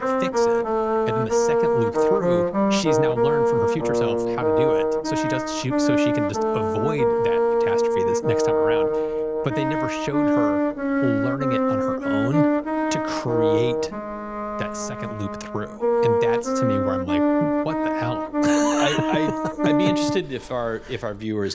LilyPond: \new Staff \with { instrumentName = "bassoon" } { \time 4/4 \tempo 4 = 95 c'8 ais8 a4 ais4 dis8 f8 | g8 dis8 ais4 ais,4 dis4 | dis'4 d'4 a4 ais4~ | ais4 dis2 dis'4 |
d'4 cis'4 c'4 cis'8 d'8 | dis'4 dis4 gis2~ | gis4 ais4 c'4 d'4 | dis'4 d'4 dis'4 d'4 | }